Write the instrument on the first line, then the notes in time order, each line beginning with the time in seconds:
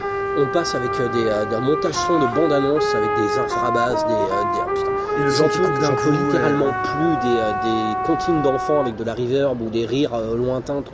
trombone
0.00 G4
1.94 F4
2.32 G4
2.76 G#4
3.50 F4
3.92 D#4
4.30 F4
4.66 G4
5.06 G#4
6.64 F#4